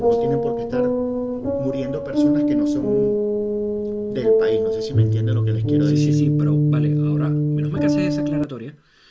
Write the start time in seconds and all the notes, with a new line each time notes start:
0.00 A#3
0.71 B3
1.43 C#4
2.13 D4
2.81 G#3
4.22 A3
4.93 A2
5.63 D3
7.76 D4